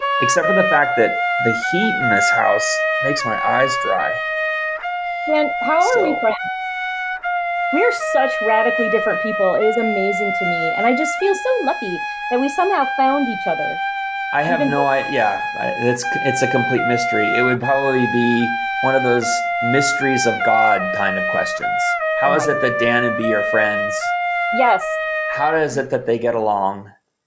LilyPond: \new Staff \with { instrumentName = "trumpet" } { \time 4/4 \tempo 4 = 75 cis''8 dis''8 f''4 fis''8 f''8 dis''4 | cis''4 dis''4 f''2 | fis''4 f''4 dis''2 | f''2 gis''2 |
g''2 gis''2 | g''4 f''4 gis''4 g''4 | f''4 g''8 f''8 dis''4 f''8 dis''8 | d''4 dis''4 f''4 dis''4 | }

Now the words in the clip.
Except for the fact that the heat in this house makes my eyes dry. Man, how are we friends? we're such radically different people. It is amazing to me. And I just feel so lucky that we somehow found each other. I have Even no idea. Yeah, it's it's a complete mystery. It would probably be one of those mysteries of God kind of questions. How Oh is it that Dan and B are friends? Yes. How is it that they get along